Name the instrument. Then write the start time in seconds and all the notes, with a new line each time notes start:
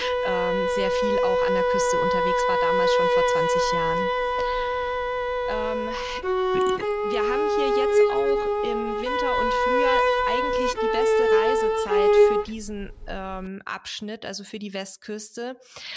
violin
0.00 B4
6.22 F#4
6.80 G#4
9.05 B4
10.75 A4
11.87 G#4